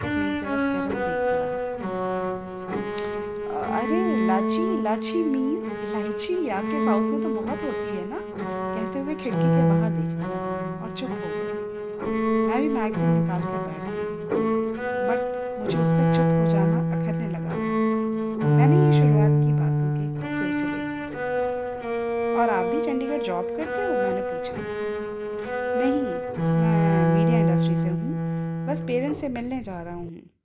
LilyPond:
\new Staff \with { instrumentName = "double bass" } { \time 4/4 \tempo 4 = 66 d'8 cis'8 b4 fis4 gis4 | a2~ a16 gis4 a8.~ | a16 gis4 fis4 e4 fis8.~ | fis16 gis4 a4 e8 fis8 gis8 a16~ |
a16 b4 e2 a8.~ | a16 d2 d'4 b8. | ais2 b4 gis4 | b4 e2. | }